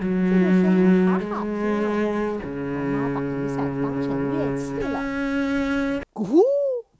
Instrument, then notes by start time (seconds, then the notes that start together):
cello
0.00 F#3
1.19 G#3
2.43 C#3
4.81 C#4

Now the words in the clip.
这个声音好好听哦。龙猫把雨伞当成乐器了，咕呼，